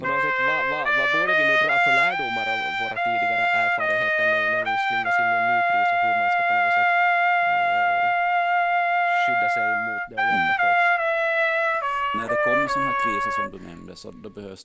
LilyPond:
\new Staff \with { instrumentName = "trumpet" } { \time 4/4 \tempo 4 = 142 c''2 d''4 dis''4 | f''4 g''2 f''4~ | f''4 dis''2 g''4 | f''1~ |
f''1~ | f''1 | g''4 f''4 e''2 | cis''4 d''4 cis''2 | }